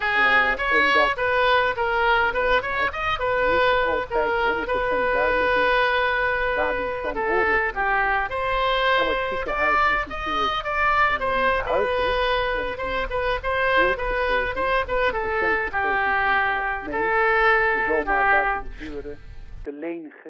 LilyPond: \new Staff \with { instrumentName = "oboe" } { \time 4/4 \tempo 4 = 103 gis'4 cis''4 b'4 ais'4 | b'8 cis''8 dis''8 b'4. ais'4 | b'1~ | b'16 a'4 g'4 c''4.~ c''16~ |
c''16 d''4 dis''4 d''4 c''8. | b'2 c''8 b'8 c''4 | b'4 c''8 b'8 a'4 g'4~ | g'4 a'2 g'4 | }